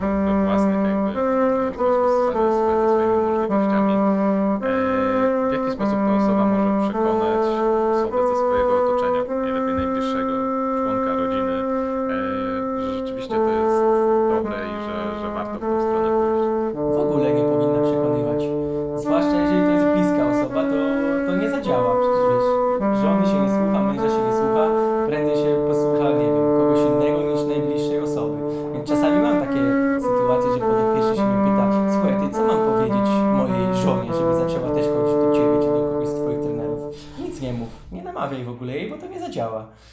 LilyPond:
\new Staff \with { instrumentName = "bassoon" } { \time 4/4 \tempo 4 = 52 g4 c'8 b8 a4 g4 | c'4 g4 a4 b4 | c'2.~ c'8 a8~ | a8 gis4 a4 d4.~ |
d8 d'4~ d'16 cis'4 b4 g16~ | g8. a4 d2~ d16~ | d4 d'8 cis'8 b8 a8 g4 | a8 g8 fis8 e8 d2 | }